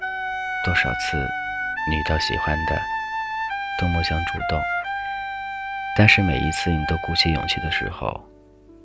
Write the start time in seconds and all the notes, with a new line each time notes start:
0.00 F#5
1.76 A5
3.50 G5
4.38 F5
4.83 G5